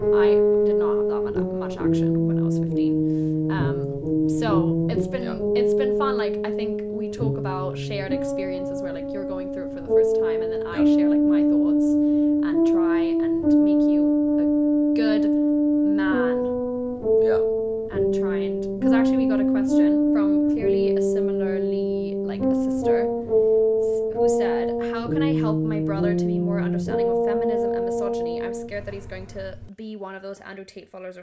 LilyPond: \new Staff \with { instrumentName = "tuba" } { \time 4/4 \tempo 4 = 67 gis4. fis8 e4 dis4 | cis8 dis8 e8 fis8 gis2 | cis4 cis'2 a4 | d'2 e'4 d'4~ |
d'2 b4 a4 | g4 c'4 d'4 g4~ | g4 c'8 ais8 a4 ais4 | dis4 f4 ais2 | }